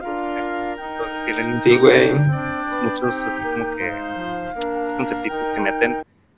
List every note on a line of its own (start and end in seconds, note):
0.00 0.78 D4
0.00 0.76 F4
0.00 2.28 A#4
0.00 0.75 F5
0.76 1.89 D#4
0.76 2.29 D#4
0.76 3.76 G5
1.89 2.26 D4
2.26 2.64 C4
2.26 3.00 D5
2.33 3.03 D4
2.68 3.04 B3
3.00 3.41 C4
3.00 4.53 D#4
3.00 3.75 G4
3.42 3.79 A#3
3.79 4.15 G#3
3.79 4.54 C5
3.79 5.27 F5
4.15 4.52 F3
4.54 5.29 A#3
4.54 5.27 D4
4.54 6.03 A#4
5.27 6.03 D#3
5.27 6.02 D#4
5.27 6.02 G5